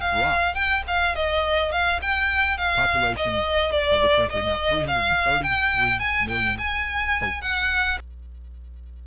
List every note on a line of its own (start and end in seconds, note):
0.00 0.54 F5
0.54 0.83 G5
0.87 1.15 F5
1.15 1.71 D#5
1.71 2.00 F5
2.02 2.57 G5
2.57 3.14 F5
3.16 3.71 D#5
3.71 4.29 D5
4.29 4.86 D#5
4.87 5.43 F5
5.43 5.99 G5
5.99 6.28 G#5
6.28 6.57 G5
6.58 7.41 G#5
7.41 7.98 F#5